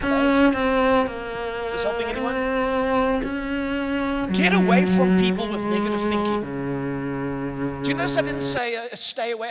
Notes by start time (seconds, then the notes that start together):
0.02 C#4
0.53 C4
1.07 A#3
2.14 C4
3.23 C#4
4.28 F#3
5.35 G#3
6.42 C#3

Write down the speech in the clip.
Number eight. Is this helping anyone? Get away from people with negative thinking. Do you notice I didn't say uh, stay away?